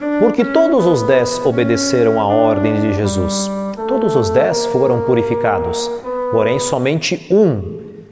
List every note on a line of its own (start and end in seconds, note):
0.00 0.37 D4
0.37 0.74 C#4
0.77 1.50 B3
1.50 2.25 C#4
2.27 3.01 D4
3.01 3.76 G3
3.76 4.48 A3
4.48 5.98 A#3
6.03 6.74 B3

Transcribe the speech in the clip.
Porque todos os dez obedeceram à ordem de Jesus. Todos os dez foram purificados, porém somente um,